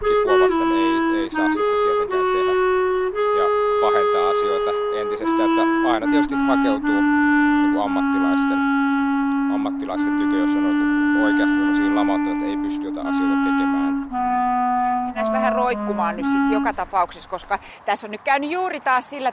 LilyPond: \new Staff \with { instrumentName = "clarinet" } { \time 4/4 \tempo 4 = 115 gis'8 fis'8 e'4. dis'8 gis'4 | fis'2 gis'2~ | gis'2 e'4. d'8 | cis'4 d'2 cis'4~ |
cis'2. d'4~ | d'1~ | d'4 cis'2 b4~ | b4 a4 gis4 cis'4 | }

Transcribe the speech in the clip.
kipua vasten ei, ei saa sitten tietenkään tehdä ja pahentaa asioita entisestä, että aina tietysti hakeutuu niin ammattilaisten ammattilaisten tykö, jos on oikeasti sellaisia lamauttavia, että ei pysty jotain asioita tekemään. Mm. Mennään vähän roikkumaan nyt sitten joka tapauksessa, koska tässä on nyt käynyt juuri taas sillä